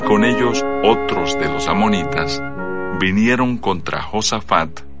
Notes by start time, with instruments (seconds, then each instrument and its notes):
0.00 tuba C4, trombone D#4, horn G#4, trumpet D#5
0.50 trombone C#4, tuba C#4, trumpet F5
2.04 tuba C#3
2.54 tuba F#3, horn F#4, trumpet A#4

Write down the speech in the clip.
con ellos otros de los amonitas, vinieron contra Josafat